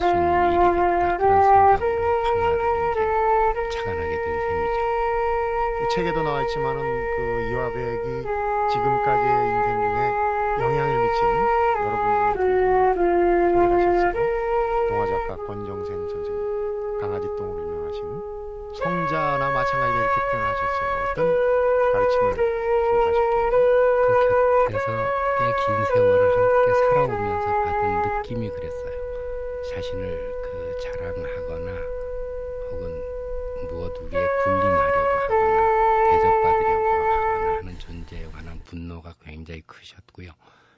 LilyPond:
\new Staff \with { instrumentName = "flute" } { \time 4/4 \tempo 4 = 51 f'4 g'8 ais'4 a'8 ais'4~ | ais'2. gis'4~ | gis'4 ais'4 gis'8 fis'8 f'4 | ais'4 gis'2. |
cis''2 b'4 ais'4 | b'4 cis''4 b'4 gis'4 | b'1~ | b'4 cis''4 a'2 | }